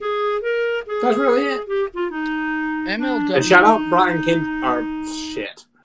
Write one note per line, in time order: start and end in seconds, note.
0.00 0.41 G#4
0.41 0.83 A#4
0.86 1.67 G#4
1.67 1.88 G4
1.93 2.10 F4
2.10 2.94 D#4
2.96 3.34 D4
3.34 5.44 D#4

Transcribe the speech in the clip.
that's really it. MLW. And shout out Brian Ken or shit.